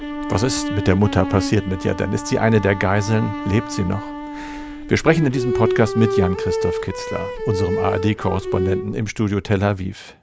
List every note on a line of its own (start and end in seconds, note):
0.00 1.01 D4
1.01 1.53 C#4
1.54 5.03 D4
5.04 5.29 E4
5.31 5.83 F#4
5.83 6.34 G4
6.34 6.86 A4
6.87 7.36 B4
7.36 8.14 A4
8.18 8.41 G4
8.41 8.93 F#4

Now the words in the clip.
Was ist mit der Mutter passiert mit Jadan? Ist sie eine der Geiseln? Lebt sie noch? Wir sprechen in diesem Podcast mit Jan-Christoph Kitzler, unserem ARD-Korrespondenten im Studio Tel Aviv.